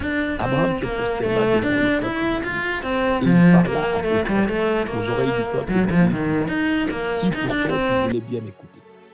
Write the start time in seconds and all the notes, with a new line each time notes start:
0.00 D4
0.41 C4
0.82 A#3
1.22 A3
1.63 D4
2.02 E4
2.43 F4
2.82 C4
3.25 F3
3.65 A#3
4.04 A3
4.28 G3
4.48 A3
4.86 A#3
5.68 F#3
5.90 F3
6.11 D#3
6.48 D#4
6.90 A#3
7.34 D#4
7.49 D4
7.69 C4